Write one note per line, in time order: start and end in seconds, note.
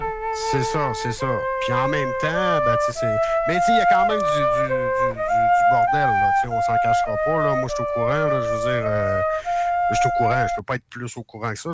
0.00 1.16 A4
1.18 2.32 C5
2.32 2.91 D5
2.95 3.52 E5
3.52 4.09 F5
4.09 4.67 D5
4.68 5.13 C5
5.15 5.28 D#5
5.28 5.86 F5
5.86 6.45 G5
6.49 7.05 F5
7.05 7.64 D#5
7.68 8.81 D5
8.81 9.40 D#5
9.44 10.59 F5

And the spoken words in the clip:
hein. C'est ça, c'est ça. Puis en même temps, ben, c'est. Mais il y a quand même du, du, du, du, bordel, là. On s'en cachera pas, là. Moi, je suis au courant, là. Je veux dire, euh, je suis au courant. Je peux pas être plus au courant que ça.